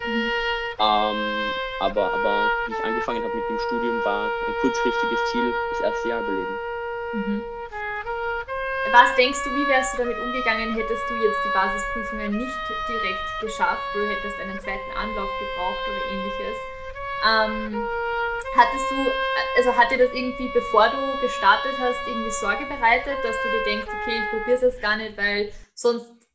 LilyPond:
\new Staff \with { instrumentName = "oboe" } { \time 4/4 \tempo 4 = 78 ais'4 c''4. ais'4 a'8 | ais'1~ | ais'2 gis'8 ais'8 c''4 | cis''4 dis''4 cis''2 |
dis''4. cis''4. c''4~ | c''2 cis''8 c''8 ais'4 | c''2 cis''2~ | cis''2 c''4 gis'4 | }